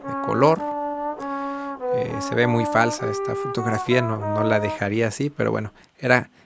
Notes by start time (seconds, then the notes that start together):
0.00 C#4
0.56 D4
1.18 C#4
1.78 B3
2.09 C#4
2.39 D4
2.99 G4
3.56 F#4
3.89 E4
4.20 D#4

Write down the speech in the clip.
color eh, se ve muy falsa esta fotografía, no, no la dejaría así, pero bueno, era,